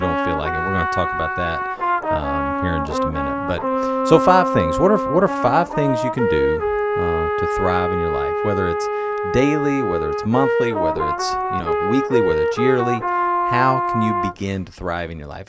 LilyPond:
\new Staff \with { instrumentName = "trombone" } { \time 4/4 \tempo 4 = 134 cis'4 fis'2. | f'8 dis'8 cis'4. c'8 cis'4 | c'2.~ c'8. cis'16~ | cis'8. dis'4 ais'4 gis'4~ gis'16~ |
gis'1~ | gis'2. ais'4 | dis'8 f'8 fis'4 gis'4 ais'4 | gis'8 fis'8 f'2. | }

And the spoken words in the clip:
don't feel like it. We're going to talk about that um, here in just a minute. But so five things. What are what are five things you can do uh, to thrive in your life whether it's daily whether it's monthly whether it's you know weekly whether it's yearly how can you begin to thrive in your life